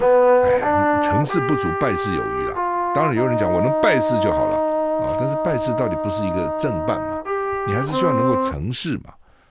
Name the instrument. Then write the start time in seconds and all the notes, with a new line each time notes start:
trombone
0.00 B3
0.62 D4
1.29 G4
2.55 F4
3.15 D#4
7.25 G4
7.90 C4